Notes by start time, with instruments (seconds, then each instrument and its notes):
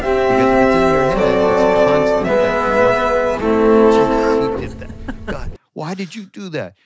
0.00 double bass C4, cello C4, flute G4, violin E5
1.13 double bass F#3, flute A4, violin D5
2.24 double bass G#3, cello B3, flute B4, violin E5
3.40 double bass A3, cello C4, flute E4, violin A4